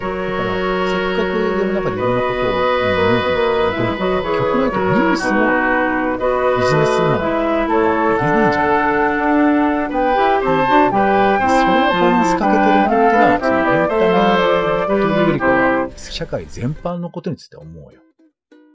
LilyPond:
<<
  \new Staff \with { instrumentName = "flute" } { \time 4/4 \tempo 4 = 121 cis''1 | dis''2.~ dis''8 e''8 | dis''8 cis''2 b'4.~ | b'8 dis''2 e''4 cis''8~ |
cis''8 fis''2.~ fis''8 | g''4 a''4 g''2 | a''4 g''4 f''4 e''8 d''8 | e''8 f''8 d''2 c''4 | }
  \new Staff \with { instrumentName = "oboe" } { \time 4/4 ais'1 | b'1~ | b'4. ais'4 fis'4.~ | fis'8 b'2. a'8~ |
a'1 | b'4 c''4 b'4 c''4~ | c''4 b'4 a'4 g'4 | c''2 b'4 g'4 | }
  \new Staff \with { instrumentName = "clarinet" } { \time 4/4 fis'1~ | fis'2.~ fis'8 e'8 | fis'8 gis'4 fis'8 e'8 dis'4.~ | dis'8 fis'2 e'4.~ |
e'8 d'2.~ d'8~ | d'8 g'4 fis'8 g'4 e'4 | f'8 e'8 d'4 c'8 d'8 e'4 | a'2 g'8 f'8 e'4 | }
  \new Staff \with { instrumentName = "bassoon" } { \time 4/4 fis1 | b2 ais8 b16 ais8. gis8 | fis8 e4 fis4 b,4.~ | b,8 b4 a4 gis4 a8~ |
a8 d2 d'4. | b8 e'8 c'8 d'8 g4 c'4 | f4 g4 a8 b8 c'8 b8 | a8 g8 f4 g4 c4 | }
>>